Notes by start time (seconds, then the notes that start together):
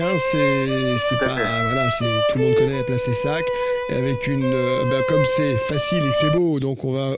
0.00 C5
0.67 D5
1.36 E5
2.00 D5
2.37 A4
2.72 B4
4.40 C5
5.72 D5